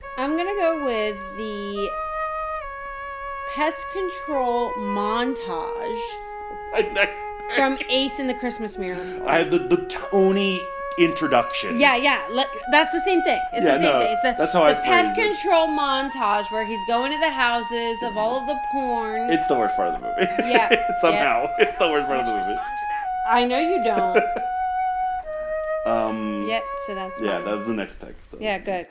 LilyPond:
\new Staff \with { instrumentName = "flute" } { \time 4/4 \tempo 4 = 69 cis''2 dis''4 cis''4~ | cis''4 b'4 ais'4 gis'4~ | gis'2 fis'4. cis''8~ | cis''2~ cis''8 fis''4 f''8~ |
f''8 fis''4 gis''4 ais''4.~ | ais''4 gis''4 fis''4 f''4~ | f''4 fis''4 gis''8 fis''8 f''4 | fis''4 dis''4 cis''2 | }